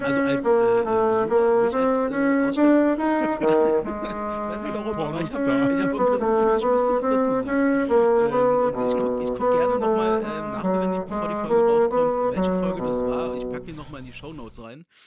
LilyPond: \new Staff \with { instrumentName = "bassoon" } { \time 4/4 \tempo 4 = 141 cis'4 ais4 a4 ais4 | c'4 cis'4 d'4 dis'4 | dis4 gis2.~ | gis8 cis'4. b8 a4 b8~ |
b8 c'4 cis'4 ais4 b8~ | b8 b,4. b4 a4 | gis4 fis4 gis4 ais4 | b4 fis4 b,2 | }